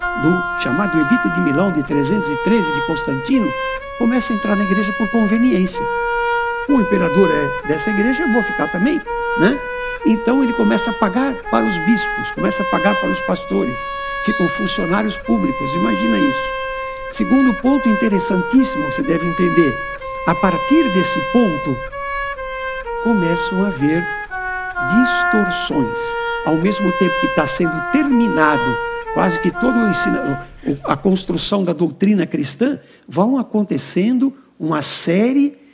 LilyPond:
\new Staff \with { instrumentName = "oboe" } { \time 4/4 \tempo 4 = 63 f'2 ais'4. c''8 | cis''2 ais'4 b'4 | gis'4. ais'8 b'8 ais'4. | gis'4 c''4 cis''2 |
c''2 cis''8 c''8 ais'8 c''8 | cis''4 c''2 cis''8 c''8 | ais'4 gis'8 fis'8 f'4 ais'4 | c''4 f'8 ais'4 a'8 f'4 | }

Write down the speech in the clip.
do chamado Edito de Milão de 313 de Constantino, começa a entrar na igreja por conveniência. O imperador é dessa igreja, eu vou ficar também, né? Então ele começa a pagar para os bispos, começa a pagar para os pastores, ficam funcionários públicos, imagina isso. Segundo ponto interessantíssimo que você deve entender, a partir desse ponto começam a haver distorções. Ao mesmo tempo que está sendo terminado quase que toda a construção da doutrina cristã, vão acontecendo uma série